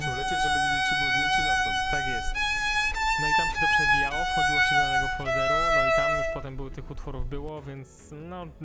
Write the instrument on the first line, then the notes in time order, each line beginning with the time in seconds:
violin
0.00 F#5
2.34 G#5
2.94 A5
3.54 G#5
4.10 F#5
5.25 E5